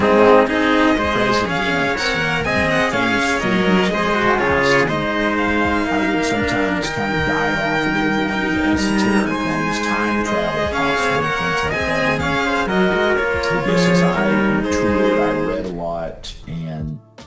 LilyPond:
<<
  \new Staff \with { instrumentName = "violin" } { \time 4/4 \tempo 4 = 123 gis'4 dis''2 f''4 | fis''4 gis''8 fis''8 f''4 dis''4~ | dis''4 cis''4 dis''4 f''4~ | f''2 g''2~ |
g''2 ais''4 gis''4~ | gis''4 dis''4 f''4 fis''4 | gis''4 f''4 dis''4 cis''4~ | cis''2 c''2 | }
  \new Staff \with { instrumentName = "trumpet" } { \time 4/4 dis'4 gis'4 c''4 cis''4~ | cis''4 dis''4 cis''2 | c''4 gis'4 c''2 | ais'1~ |
ais'2. c''4~ | c''2 cis''2 | dis''4 cis''8 c''8 ais'2 | gis'4 ais'4 gis'2 | }
  \new Staff \with { instrumentName = "cello" } { \time 4/4 c'4 dis'4 gis'2 | ais'4 gis'2 ais'4 | gis'8 fis'8 f'4 dis'2~ | dis'4 d'4 dis'2~ |
dis'1~ | dis'4 gis'2 ais'4 | gis'2 fis'4 f'4~ | f'4 dis'2. | }
  \new Staff \with { instrumentName = "cello" } { \time 4/4 gis4 c'4 gis4 cis'4 | c'8 ais8 c'4 cis'4 fis4 | gis4 cis4 gis2 | ais2 dis2~ |
dis4 dis'4 g4 gis4~ | gis2 cis'8 c'8 ais4 | c'4 cis'4 fis8 gis8 ais4 | f4 g4 gis2 | }
>>